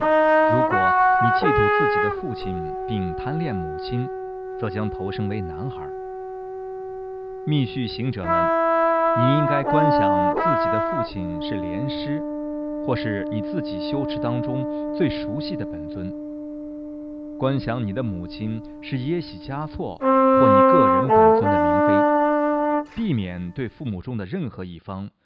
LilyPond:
\new Staff \with { instrumentName = "trombone" } { \time 4/4 \tempo 4 = 84 dis'4 fis'4 gis'4 fis'4~ | fis'1~ | fis'2.~ fis'8 e'8~ | e'4. d'4 e'4 d'8~ |
d'1~ | d'1~ | d'1 | c'4. a8 d'2 | }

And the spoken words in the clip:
如果你嫉妒自己的父亲并贪恋母亲，则将投生为男孩。密续行者们，你应该观想自己的父亲是莲师。或是你自己修持当中最熟悉的本尊，观想你的母亲是耶喜加措或你个人本尊的明妃，避免对父母中的任何一方